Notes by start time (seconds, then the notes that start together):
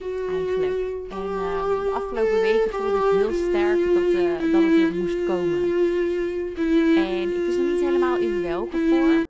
0.00 F#4
1.10 G4
2.15 A4
2.71 G4
3.29 F4
4.39 E4
4.92 F4
6.57 E4
7.06 F4
8.72 E4